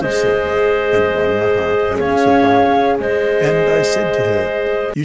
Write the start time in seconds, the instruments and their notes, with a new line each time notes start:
0.00 double bass G#3, horn G#4, clarinet C5, flute D#5
1.98 double bass C#4, clarinet C#5, flute F5
2.99 double bass G#3, clarinet C5, flute D#5